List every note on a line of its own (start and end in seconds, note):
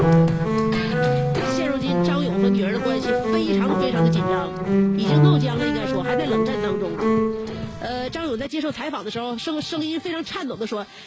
0.00 0.44 E3
0.44 0.90 A3
0.90 1.36 B3
1.39 1.86 C4
1.86 2.30 F3
2.30 2.77 G3
2.79 3.02 C4
3.04 3.23 B3
3.23 3.46 A3
3.46 3.69 G3
3.72 3.93 F#3
3.93 4.17 E3
4.18 4.64 F#3
4.64 5.07 G3
5.07 5.54 D3
5.58 5.80 D4
5.80 6.03 C4
6.03 6.26 B3
6.28 6.51 A3
6.52 6.98 G#3
7.00 7.47 A3